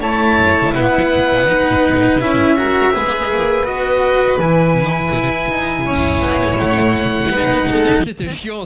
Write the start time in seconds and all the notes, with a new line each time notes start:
0.00 A3 E4 C#5 A5
0.73 B3 B4 F#5
1.47 D#4
2.20 C#4 E4 E5
2.56 F#4 A#4
2.93 G#3 G#4 B4
3.31 A#3
3.64 B3 F#4 D#5
4.38 E3 E4 G#5
5.13 E4
5.50 D#4
5.85 C#4 C#5
6.20 B3
6.58 A3 F#5
7.30 B3 D#4 B4
7.71 G#3 A4